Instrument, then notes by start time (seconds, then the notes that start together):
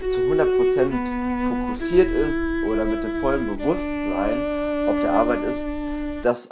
viola
0.00 F#4
0.89 B3
1.79 E4
3.57 D4